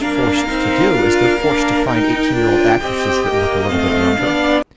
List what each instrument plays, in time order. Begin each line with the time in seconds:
0.00 cello A#3, viola D4, violin A#4 F5
0.46 cello C4, viola D#4
0.92 cello D4, viola F4
1.40 cello A#3, viola D4
1.86 cello D#4, viola D#4, violin G5
2.33 cello D4, viola F4
2.80 cello C4, viola G4, violin D#5
3.27 cello A#3
3.67 cello A3, viola C4, violin F5
4.17 cello B3, viola D4, violin D5